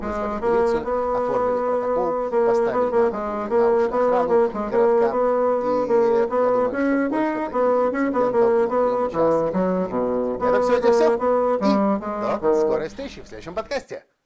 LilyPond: \new Staff \with { instrumentName = "bassoon" } { \time 4/4 \tempo 4 = 150 gis4 ais4 b2~ | b4.~ b16 ais4 b8 ais8 gis16~ | gis8. ais4 b4 ais8 gis8 ais16~ | ais8. b2 ais4 b16~ |
b8. cis'4 dis'4 b4 cis'16~ | cis'16 b8 ais4 b4 e4 fis16~ | fis8. b,4~ b,16 b4 ais4 | b4 g4 gis4 dis4 | }